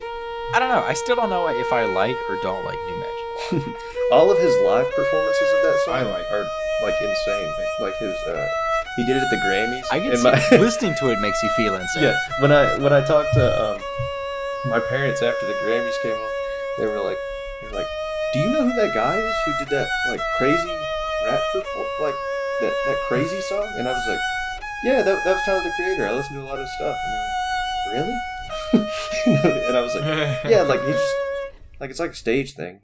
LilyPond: \new Staff \with { instrumentName = "violin" } { \time 4/4 \tempo 4 = 61 ais'1 | b'4 cis''4 dis''2~ | dis''8 e''8 fis''4 dis''4 e''4 | fis''8 e''8 dis''4 cis''2~ |
cis''2 dis''4 e''4 | fis''8 e''8 dis''4 cis''2 | fis''4 gis''2 fis''4~ | fis''4 dis''2 cis''4 | }